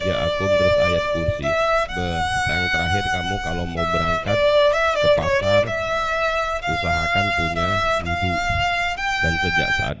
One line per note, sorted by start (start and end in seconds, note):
0.00 1.42 D5
1.42 1.88 E5
1.88 3.76 F#5
3.76 4.23 E5
4.27 4.72 D5
4.72 4.95 E5
4.95 5.18 D5
5.22 5.42 C#5
5.42 5.66 D5
5.66 6.61 E5
6.61 7.55 F5
7.55 8.02 E5
8.05 8.97 F5
8.97 9.90 G5